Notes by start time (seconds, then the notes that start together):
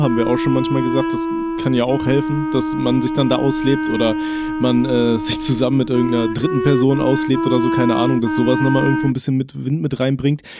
0.00 E4
1.87 D#4
5.90 E4
6.39 F#4
6.86 D#4
7.30 E4
8.21 D#4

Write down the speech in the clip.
Haben wir auch schon manchmal gesagt, das kann ja auch helfen, dass man sich dann da auslebt oder man äh, sich zusammen mit irgendeiner dritten Person auslebt oder so, keine Ahnung, dass sowas nochmal irgendwo ein bisschen mit Wind mit reinbringt.